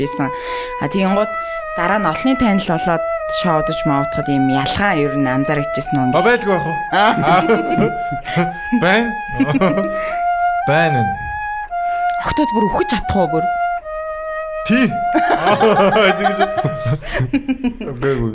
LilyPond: \new Staff \with { instrumentName = "flute" } { \time 4/4 \tempo 4 = 113 b'2 e''4 dis''4 | e''4 fis''8 e''8 dis''4 e''4 | fis''4 dis''4. e''8 fis''4 | gis''4 f''2~ f''8 fis''8 |
gis''2 dis''4 f''4 | g''4 gis''4 f''4 ais''4 | gis''8 fis''8 f''4 dis''2 | f''4 cis''4 dis''2 | }